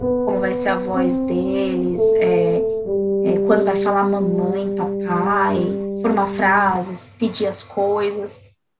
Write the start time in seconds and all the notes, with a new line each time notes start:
0.00 B3
0.93 C4
1.95 A3
2.85 G3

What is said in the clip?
como vai ser a voz deles, é, é, quando vai falar mamãe, papai, formar frases, pedir as coisas.